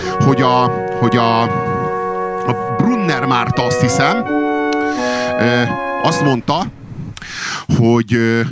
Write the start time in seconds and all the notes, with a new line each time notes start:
0.00 F#3 F#4 A#4 C#5
3.51 B3 B4 D#5
3.87 C#4 F5
4.25 D4 A4 F#5
4.95 B3 D#5 G#5
5.64 C#4 F4 C#5
5.99 B4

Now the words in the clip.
hogy a, hogy a, a Brunner Márta azt hiszem, ö, azt mondta, hogy,